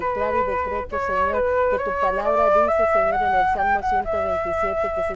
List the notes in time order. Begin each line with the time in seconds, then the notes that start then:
0.00 B4
0.91 C#5
1.33 B4
1.78 C#5
2.24 D5
2.67 E5
3.11 F#5
3.57 G5
3.80 F#5
4.04 E5